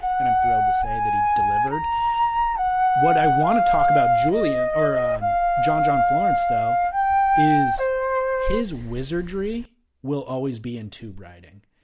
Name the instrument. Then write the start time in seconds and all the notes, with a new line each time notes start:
flute
0.00 F#5
0.82 G#5
1.70 A#5
2.56 F#5
3.43 F5
4.31 D#5
5.20 F5
6.91 G5
7.78 C5